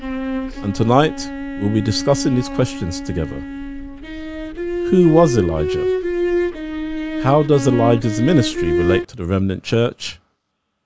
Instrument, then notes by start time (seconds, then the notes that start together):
viola
0.00 C4
0.54 C#4
4.03 D#4
4.56 F4
5.55 F#4
6.02 F4
6.54 D#4
7.50 C#4
8.03 D#4
8.54 F4